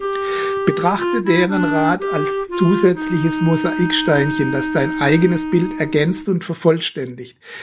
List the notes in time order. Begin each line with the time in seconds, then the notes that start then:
0.00 G4
0.98 F4
1.23 E4
1.48 D4
1.98 G4
2.48 F4
2.92 D#4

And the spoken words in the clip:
Betrachte deren Rat als zusätzliches Mosaiksteinchen, das dein eigenes Bild ergänzt und vervollständigt.